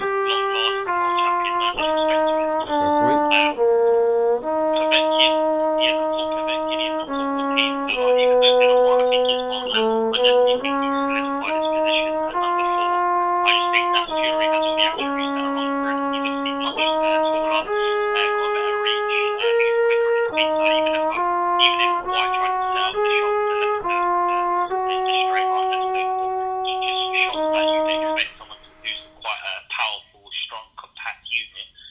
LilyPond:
\new Staff \with { instrumentName = "trombone" } { \time 4/4 \tempo 4 = 68 g'4 f'4 dis'4 d'4 | ais4 dis'2. | cis'4 b2 a8 b8 | cis'4 dis'4 f'2 |
dis'4 cis'2 dis'4 | gis'2 ais'4 dis'4 | f'4 fis'4 gis'4 f'4 | fis'2. dis'4 | }